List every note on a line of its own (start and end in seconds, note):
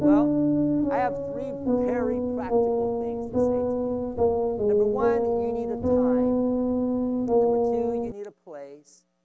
0.00 0.82 D4
0.82 1.66 C#4
1.66 2.48 B3
2.48 3.32 A#3
3.33 4.16 B3
4.17 4.58 A#3
4.58 4.99 G#3
4.99 5.82 A#3
5.83 7.27 B3
7.27 8.10 A#3